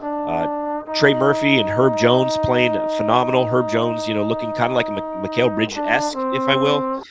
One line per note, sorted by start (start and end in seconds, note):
0.00 0.85 D4
0.85 5.71 D#4
5.75 6.13 D4
6.13 7.01 C4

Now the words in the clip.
uh, Trey Murphy and Herb Jones playing phenomenal. Herb Jones, you know, looking kind of like a Mikal Bridge esque, if I will.